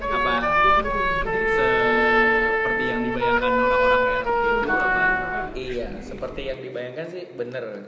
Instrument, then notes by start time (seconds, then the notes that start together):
oboe
0.00 C#5
0.41 D5
0.83 C#5
1.25 A4
3.19 A#4
3.40 B4
4.25 A#4
4.67 F#4